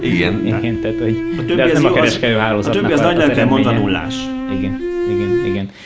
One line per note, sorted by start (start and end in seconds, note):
0.00 2.40 E4
2.41 3.21 D#4
3.21 4.00 C#4
4.00 4.79 C4
4.79 5.59 F4